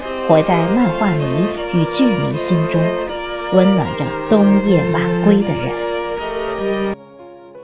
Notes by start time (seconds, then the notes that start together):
0.00 C4 G4 C5 D#5
0.43 A#3
0.79 A3 F4 F5
1.19 D#5
1.55 A#3 A#4 D5
2.29 A3 C5 D#5
3.08 A#3 A#4 D5
3.84 D#3 G4 C5
4.65 F3 F4 A4
5.40 A#3 A#4 D5
6.18 A3 G4 D#5
6.59 G3